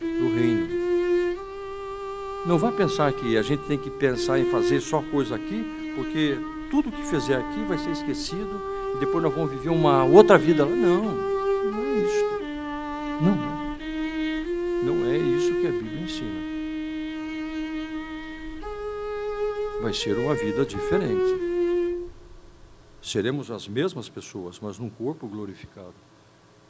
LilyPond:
\new Staff \with { instrumentName = "viola" } { \time 4/4 \tempo 4 = 87 e'4 f'4 g'2~ | g'2 f'4 dis'4~ | dis'2 d'2 | g'2 f'4 dis'8 f'8 |
g'4 gis'4 d'2 | dis'4 f'2 dis'4~ | dis'2. gis'4~ | gis'4 ais'4 gis'8 fis'8 f'4 | }